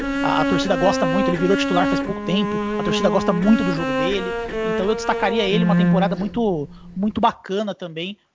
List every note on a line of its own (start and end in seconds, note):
0.00 0.66 C#4
0.66 1.34 C4
1.37 2.04 C#4
2.04 3.42 G#3
3.43 3.77 C#4
3.77 4.11 C4
4.13 4.48 A#3
4.51 4.83 A3
4.83 5.49 A#3
5.49 6.18 F3